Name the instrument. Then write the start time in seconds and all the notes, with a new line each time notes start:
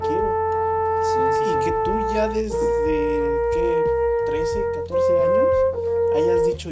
horn
0.00 A4
2.49 A#4
4.91 C5
5.73 A#4